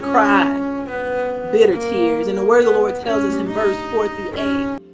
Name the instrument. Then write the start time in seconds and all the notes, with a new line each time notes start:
double bass
0.00 C#4
0.86 B3
1.74 A#3
2.61 B3
3.05 C#4
3.46 D#4
4.36 C#4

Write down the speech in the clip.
cried bitter tears. And the word of the Lord tells us in verse 4 through 8